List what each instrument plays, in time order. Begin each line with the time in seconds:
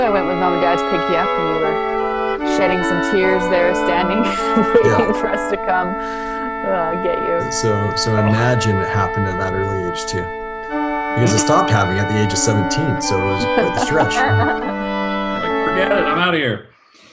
0.00 bassoon C#4, saxophone G#4, oboe C#5 E5
1.21 bassoon B3
1.59 bassoon A3, saxophone G4
1.98 oboe B4
2.37 bassoon D4, saxophone F#4, oboe A4 F#5
2.76 bassoon C#4, saxophone E4
3.17 bassoon B3, saxophone D4, oboe B4
3.55 bassoon A3
3.96 bassoon G3, oboe E5
4.36 bassoon A3, saxophone C#4, oboe A4
4.76 bassoon B3, saxophone D4, oboe D5
5.14 oboe G#4 E5
5.54 bassoon A3, saxophone C#4, oboe A4
10.67 bassoon D4, saxophone D4, oboe F#5
12.25 bassoon C#4
13.02 bassoon B3, oboe B4 G5
13.82 bassoon A3, oboe F#4 F#5
14.61 bassoon G3, oboe B4 E5
15.41 bassoon A3, saxophone C#4, oboe A4
15.80 oboe G4